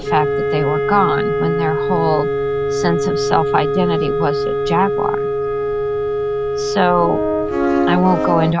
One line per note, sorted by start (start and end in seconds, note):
0.00 7.50 C#3
0.00 6.97 C#4
0.00 8.53 G#4
0.00 8.53 F5
6.98 7.49 D#4
7.49 8.03 C#4
7.49 8.01 F4
8.01 8.53 C4
8.01 8.53 D#4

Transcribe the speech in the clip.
fact that they were gone when their whole sense of self identity was a jaguar. So I won't go into